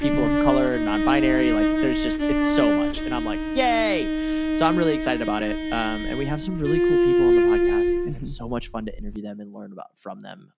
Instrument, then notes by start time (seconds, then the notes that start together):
viola
0.00 D4
0.71 D#4
2.19 D4
2.96 D#4
6.64 F4